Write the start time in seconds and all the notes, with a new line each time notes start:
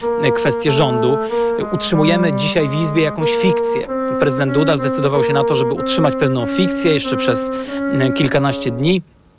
0.01 A#3
0.66 A3
1.29 A#3
1.60 G#3
1.91 G3
2.57 G#3
3.18 A#3
3.87 C4
4.45 C#4
4.77 C4
5.13 A#3
5.75 C4
6.37 C#4
7.03 C4
7.66 C#4
8.29 C#3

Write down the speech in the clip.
e, kwestię rządu. Utrzymujemy dzisiaj w Izbie jakąś fikcję. Prezydent Duda zdecydował się na to, żeby utrzymać pewną fikcję jeszcze przez kilkanaście dni